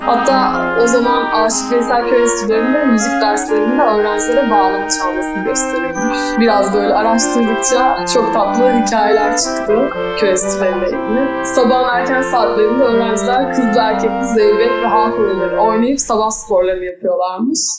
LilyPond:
<<
  \new Staff \with { instrumentName = "flute" } { \time 4/4 \tempo 4 = 121 gis'2 ais'4 gis'4 | cis''4 dis''4 f''8 fis''8 gis''4 | g''1~ | g''4 e''8 f''8 g''2 |
a''4 g''4 f''4 e''4 | d''2 c''2~ | c''4 d''4 e''4 f''4~ | f''4 c''4 cis''4 c''4 | }
  \new Staff \with { instrumentName = "oboe" } { \time 4/4 dis'4 f'4 g'4 dis'4 | ais'4 gis'2 ais'4~ | ais'2. c''4 | g'2 c''2~ |
c''4 b'4 a'4 g'8 c''8~ | c''4 b'4 g'2 | a'4 ais'2 a'4 | ais'4 c''4. ais'4 a'8 | }
  \new Staff \with { instrumentName = "clarinet" } { \time 4/4 c'4. cis'4 dis'8 c'4 | f'4 dis'4 cis'8 dis'8 f'4 | dis'1 | d'4 c'8 d'8 e'8 f'8 g'8 e'8 |
f'8 e'8 d'4 c'8 d'8 e'8 g'8 | a'4 g'8 f'8 e'2 | f'2 g'4 c'4~ | c'4 f'2. | }
  \new Staff \with { instrumentName = "bassoon" } { \time 4/4 gis8 g8 f4 dis4 gis4 | ais4 c'4 cis'4 d'4 | dis'4 dis4 dis'4 c'4 | b4 c'8 b16 c'8. d'8 e'8 c'8 |
f4 g4 a8 b8 c'8 e8 | f8 d8 g4 c2 | f4 ais4 g4 f4 | g4 a4 ais4 f4 | }
>>